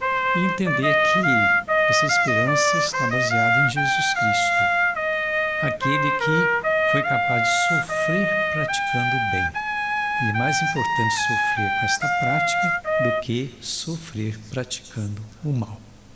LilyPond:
\new Staff \with { instrumentName = "trumpet" } { \time 4/4 \tempo 4 = 145 c''4. d''8 dis''4 f''4 | dis''4 f''8 dis''8 d''4 c''8 dis''8 | f''4 g''4 f''2 | dis''2 c''4 ais'4 |
dis''4 f''2 dis''4~ | dis''4 g''2 gis''4~ | gis''4 g''4 ais''4 gis''4 | g''4 f''2 dis''4 | }